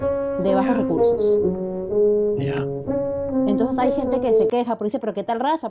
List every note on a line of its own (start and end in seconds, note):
0.00 0.47 C#4
0.47 0.94 C4
0.97 1.17 A#3
1.17 1.40 G#3
1.42 1.89 F#3
1.89 2.37 G#3
2.37 2.85 C#3
2.87 3.32 C#4
3.32 3.79 C4
3.80 4.04 C#4
4.04 4.27 B3
4.27 4.50 A3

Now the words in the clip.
de bajos recursos. Ya. Entonces hay gente que se queja, pero dice, pero ¿qué tal raza?